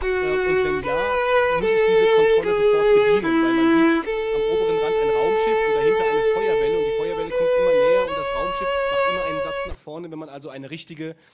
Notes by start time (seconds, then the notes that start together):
0.01 F#4
0.83 B4
1.61 A4
2.43 G#4
3.23 E4
4.05 A4
7.30 B4
8.07 C#5